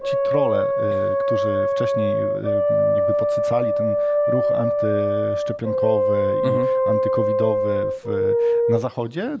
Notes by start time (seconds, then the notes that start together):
0.00 C#5
2.43 D5
5.63 C5
8.03 A#4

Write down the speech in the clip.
ci trole, y, którzy wcześniej y, jakby podsycali ten ruch antyszczepionkowy i mhm. antykowidowy w, na Zachodzie,